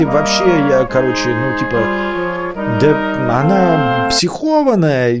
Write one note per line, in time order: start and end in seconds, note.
0.00 0.85 G3
0.00 0.88 A#3
0.00 0.83 A#4
0.00 0.46 D#5
0.46 0.88 C#5
0.88 1.72 G#3
0.88 1.70 D#4
0.88 2.55 G#4
0.88 2.11 C5
1.70 2.14 G3
1.70 2.53 F4
2.11 2.54 F3
2.11 2.53 C#5
2.54 3.38 G3
2.54 3.37 D#4
2.54 3.38 A#4
2.54 3.37 D#5
3.37 4.19 A3
3.37 4.19 C4
3.37 4.19 C5
3.37 4.19 F5